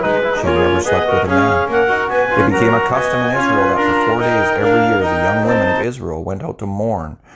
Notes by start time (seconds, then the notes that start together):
0.00 G#3 D#4 B4
0.23 E4
0.35 D#4
0.42 A#3 C#4 F4 C#5
0.54 G#4
0.65 C#4
0.83 B3 G#4 B4 D#5
1.06 F#4 A#4
1.25 C#4 G#4 F5
1.68 A#3 A#4 F#5
1.88 D#4 F#4
2.09 B3 B4 G#5
2.30 C#4 F4
2.49 F#3 F#4 A#4 A#5
2.92 B3 D#5 G#5
3.34 C#4 F4 C#5
3.55 B4
3.74 D4 A#4 A#5
4.18 D#4 G5
4.60 A#3 D4 F5
5.00 D#4 G5
5.43 C4 C5 A5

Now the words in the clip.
She had never slept with a man. It became a custom in Israel that for four days every year the young women of Israel went out to mourn